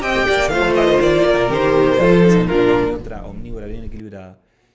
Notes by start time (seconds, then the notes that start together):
0.00 C4 G4 D#5 G5
0.27 A#3 D5
0.48 A3 F4 C5 F5
0.75 D#5
1.01 A#3 D5
1.26 A#4
1.49 D#3 G4 C5
1.98 F3 F4 A4
2.25 D#4
2.46 A#2 D4 F4 A#4